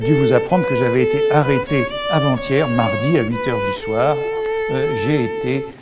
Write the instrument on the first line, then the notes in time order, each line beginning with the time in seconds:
violin
0.01 A4
0.49 B4
0.97 A4
1.41 B4
1.66 C#5
1.89 D5
2.35 C#5
3.31 B4
3.80 A4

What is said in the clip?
dû vous apprendre que j'avais été arrêté avant-hier, mardi à 8 heures du soir. J'ai été